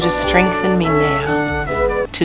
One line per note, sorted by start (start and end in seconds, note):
0.00 0.41 B3
0.00 0.84 D4
0.00 0.20 F#4
0.00 0.81 D5
0.22 0.42 G4
0.42 0.84 F#3
0.42 1.67 A4
0.83 1.25 A3
0.83 1.25 C#4
0.83 1.24 E5
1.25 1.67 D3
1.25 1.66 D4
1.25 1.66 F#5
1.66 2.05 G#3
1.66 2.05 B3
1.66 2.05 B4
1.66 1.87 E5
1.88 2.05 D5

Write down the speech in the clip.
to strengthen me now to